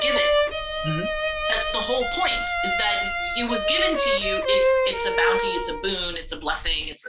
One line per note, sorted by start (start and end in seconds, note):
0.00 0.49 D5
0.51 1.98 D#5
2.00 3.48 F5
3.48 3.95 D#5
3.95 4.19 C#5
4.21 4.44 D#5
4.44 4.91 C5
4.91 5.89 A#4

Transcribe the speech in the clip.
give it. Mm-hmm that's the whole point is that it was given to you it's it's a bounty it's a boon it's a blessing it's